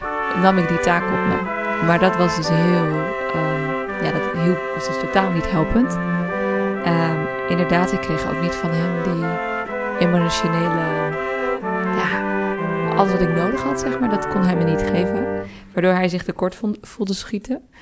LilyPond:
<<
  \new Staff \with { instrumentName = "trumpet" } { \time 4/4 \tempo 4 = 124 d''2. e''4 | c''4 d''4 e''2 | d''4 e''2. | d''2 e''2~ |
e''2. f''4 | e''8 d''8 c''4 d''4 e''4 | d''8 c''8 b'4 c''4 d''4 | c''8 b'8 a'4 g'2 | }
  \new Staff \with { instrumentName = "trumpet" } { \time 4/4 a'4 b'4 c''4 b'4 | a'4 g'2.~ | g'2. a'4~ | a'4 g'2.~ |
g'2. a'4 | b'4 a'4. g'4. | a'4 g'2.~ | g'4 fis'4 d'2 | }
  \new Staff \with { instrumentName = "trombone" } { \time 4/4 fis'4. g'8 a'4 e'4~ | e'4 d'4 c'2 | g4 c'2.~ | c'4 b4 c'2~ |
c'1 | b4 e'4 d'4 c'8 b8 | a4 d'4 g8 a8 b8 g8 | e'4 d'8 c'8 ais2 | }
  \new Staff \with { instrumentName = "cello" } { \time 4/4 d'8 cis'8 b4 fis4 gis4 | a4 b4 c'2 | b4 c'4. b8 a8 g8 | f4 g4 c2~ |
c4 c'4 b4 a4 | gis4 a4 b4 c'4 | fis4 g4 e4 b,4 | c4 d4 g,2 | }
>>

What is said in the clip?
nam ik die taak op me. Maar dat was dus heel... ehm, ja, dat hielp, was dus totaal niet helpend. Ehm, inderdaad, ik kreeg ook niet van hem die emotionele... ja, alles wat ik nodig had, zeg maar, dat kon hij me niet geven. Waardoor hij zich tekort vond- voelde schieten.